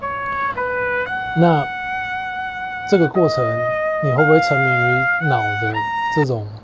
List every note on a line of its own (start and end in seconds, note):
0.00 0.52 C#5
0.55 1.05 B4
1.05 3.12 F#5
3.14 4.17 D#5
4.17 5.20 F5
5.20 5.72 F#5
5.73 6.24 A#5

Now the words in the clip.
那这个过程，你会不会沉迷于脑的这种